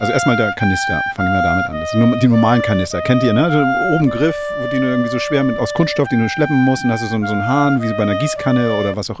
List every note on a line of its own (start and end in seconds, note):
0.00 0.57 F5
0.57 1.15 G5
1.17 1.70 F5
1.70 2.28 D#5
2.31 2.88 D5
2.90 3.46 D#5
3.46 4.04 F5
4.04 6.03 D5
6.03 7.19 G5
7.21 7.78 F5
7.78 8.36 D#5
8.36 8.94 D5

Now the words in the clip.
Also erstmal der Kanister, fangen wir damit an. Das sind die normalen Kanister, kennt ihr, ne? Also oben Griff, den du irgendwie so schwer mit, aus Kunststoff, den du schleppen musst und hast du so, so einen Hahn, wie so bei einer Gießkanne oder was auch